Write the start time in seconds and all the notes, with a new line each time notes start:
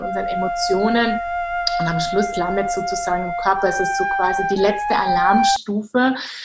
0.00 F5
3.52 G5
4.56 G#5
5.06 G5